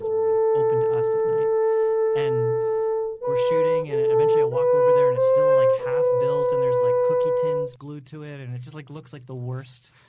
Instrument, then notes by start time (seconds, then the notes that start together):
horn
0.00 A4
3.21 B4
3.88 A4
4.51 B4
5.14 C5
5.79 B4